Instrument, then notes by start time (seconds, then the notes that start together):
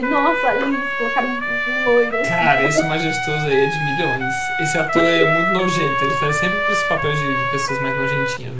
trumpet
0.02 B4
0.71 C#5
1.40 D5
2.11 E5
2.78 F#5
3.49 G#5
4.20 F#5
4.88 E5
5.58 C#5
6.28 D5
6.97 C#5
7.67 B4